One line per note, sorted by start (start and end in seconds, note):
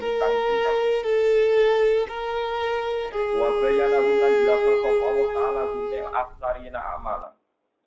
0.00 1.03 A#4
1.03 2.07 A4
2.08 3.11 A#4
3.11 6.21 G#4